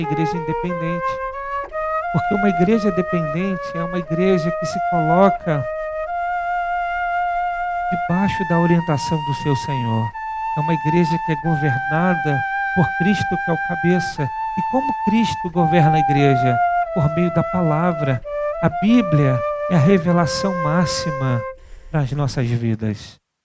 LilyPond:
\new Staff \with { instrumentName = "flute" } { \time 4/4 \tempo 4 = 89 gis'8 ais'8 c''4 cis''8 dis''8 f''4 | dis''4 cis''4 dis''4 f''4 | dis''4 f''2. | a''4 ais''2 a''4~ |
a''4 g''2.~ | g''4 a''2 g''4 | f''4 e''2 d''8 e''16 f''16 | d''4.~ d''16 c''2~ c''16 | }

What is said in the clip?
igreja independente. Porque uma igreja dependente é uma igreja que se coloca debaixo da orientação do seu Senhor. É uma igreja que é governada por Cristo, que é o cabeça. E como Cristo governa a igreja? Por meio da palavra. A Bíblia é a revelação máxima para as nossas vidas.